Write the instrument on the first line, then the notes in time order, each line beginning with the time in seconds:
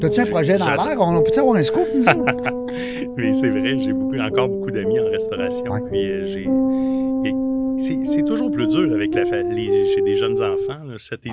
tuba
0.00 G#3
1.11 A3
2.14 B3
3.21 C4
4.30 G3
4.82 A3
5.36 B3
5.90 G3
6.44 C4
8.05 D4
8.58 D#4
9.12 F4
9.65 G4